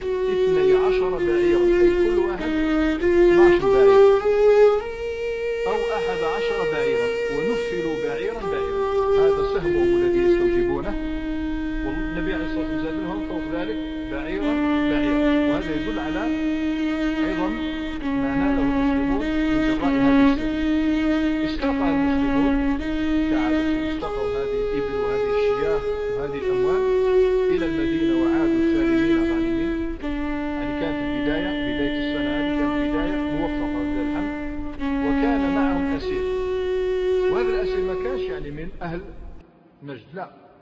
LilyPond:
\new Staff \with { instrumentName = "viola" } { \time 4/4 \tempo 4 = 50 fis'4 f'4 dis'8 f'8 g'8 gis'8 | ais'2. g'4 | f'4 dis'2. | d'4 dis'2 cis'4 |
dis'8 cis'8 dis'4 cis'4 dis'4 | gis'2 fis'4 e'4~ | e'4 d'2.~ | d'4 cis'4 fis'2 | }